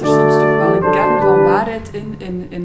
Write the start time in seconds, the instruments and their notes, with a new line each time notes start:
0.00 tuba D3, trombone A3, horn F#4, trumpet D5
0.59 tuba E3, horn G4
0.82 tuba F#3, trombone D4, horn A4, trumpet C5
1.00 tuba D3, horn F#4
1.21 tuba G3, horn G4, trumpet B4